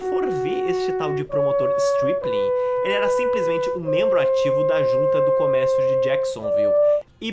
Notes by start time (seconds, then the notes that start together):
0.00 F#4
1.29 C#5
2.21 B4
3.84 C5
6.41 D5